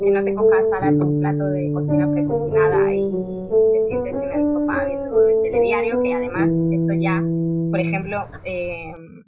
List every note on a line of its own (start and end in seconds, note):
0.00 0.38 G3
0.38 0.78 A3
0.81 1.88 D3
1.88 2.28 D4
2.29 2.49 A#3
2.50 2.70 A3
2.71 3.11 G3
3.11 3.50 F#3
3.50 3.90 A3
3.91 4.11 B3
4.13 4.32 C#4
4.32 4.72 D4
4.73 5.11 C#4
5.11 5.51 A3
5.52 5.91 A#3
5.91 6.31 B3
6.36 7.97 E3